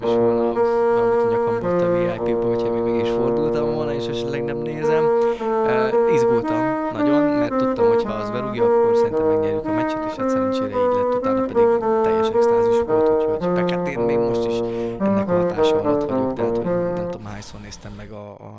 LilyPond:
\new Staff \with { instrumentName = "bassoon" } { \time 4/4 \tempo 4 = 112 ais,4 ais2 f4 | ais,1~ | ais,4 ais4 a4 ais4 | dis'4 d'4 c'8 ais8 gis4 |
ais4 dis4 dis'4 c'4 | b4 c'8 ais8 a4 ais4 | dis4 f4 ais,2 | g8 f8 dis8 d8 c8 ais,8 f4 | }